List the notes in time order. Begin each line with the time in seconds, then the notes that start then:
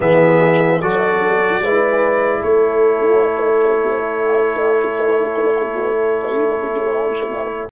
0.00 E3 B3 G#4 E5
0.81 F#3 F#4 A4 D5
1.60 G#3 E4 B4
2.40 A3 A4 C#5